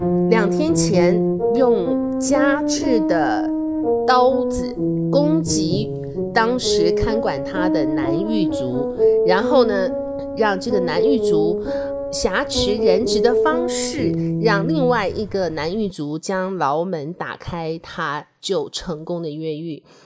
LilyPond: \new Staff \with { instrumentName = "tuba" } { \time 4/4 \tempo 4 = 129 f4. e8 f4 ais4 | c'4 d'4 dis'2~ | dis'16 ais4 b4 e4. dis16~ | dis16 cis4 fis4 gis4 cis'8.~ |
cis'16 dis'4 e'8 dis'8 cis'8 b8 a8.~ | a16 b4 cis'4.~ cis'16 b8 a8 | gis4 cis'2 b8 a8 | gis8 a8 b4 e2 | }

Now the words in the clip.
两天前用加制的刀子攻击当时看管他的男狱卒，然后呢，让这个男狱卒。挟持人质的方式，让另外一个男狱卒将牢门打开，他就成功的越狱。